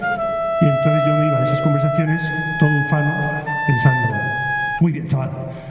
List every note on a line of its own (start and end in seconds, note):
0.00 0.17 F5
0.17 2.05 E5
2.05 3.43 G#5
3.45 4.11 A5
4.11 4.80 G#5